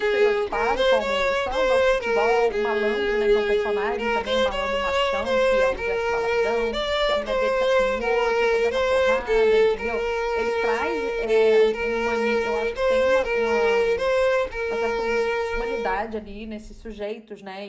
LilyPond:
\new Staff \with { instrumentName = "violin" } { \time 4/4 \tempo 4 = 120 gis'4 ais'8 c''8 cis''4 c''4 | ais'4 gis'2. | ais'8 c''8 cis''4. c''4 ais'8~ | ais'4. d''4 c''4. |
ais'4. c''4 a'4 ais'8~ | ais'2~ ais'8 a'4 ais'8~ | ais'4. c''4 ais'4. | c''4 ais'2. | }